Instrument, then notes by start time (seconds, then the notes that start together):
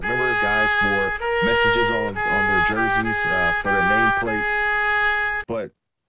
oboe
0.02 G#4
1.20 A#4
2.15 G#4
2.75 G4
3.03 G#4
3.64 G4
4.26 G#4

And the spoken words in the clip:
Remember, guys wore messages on on their jerseys uh, for their nameplate. But